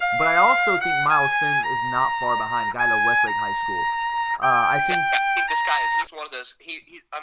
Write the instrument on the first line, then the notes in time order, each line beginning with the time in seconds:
trumpet
0.00 F5
0.80 F#5
1.09 G#5
1.63 A#5
2.78 G#5
3.27 A#5
4.41 G5
5.48 A#5